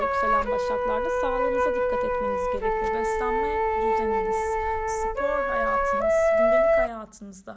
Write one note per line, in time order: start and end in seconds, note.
0.00 0.43 C#5
0.44 2.59 B4
2.61 5.15 A4
5.15 6.01 C#5
6.01 6.86 E5